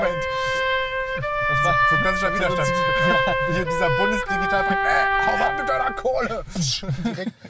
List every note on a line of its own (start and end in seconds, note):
0.00 1.21 C5
1.21 2.42 D5
2.44 3.65 C5
3.65 4.26 B4
4.26 6.07 G4